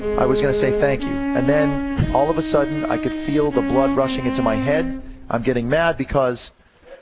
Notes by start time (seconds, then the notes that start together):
0.00 G#3
1.00 C#4
2.01 D#4
3.50 C#4
4.00 C4